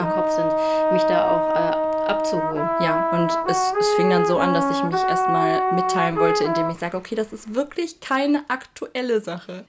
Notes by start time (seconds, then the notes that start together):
0.00 D#4
2.56 E4
3.45 F#4
3.74 G#4
4.36 C#4
4.91 F#4
6.16 G#4
6.44 E4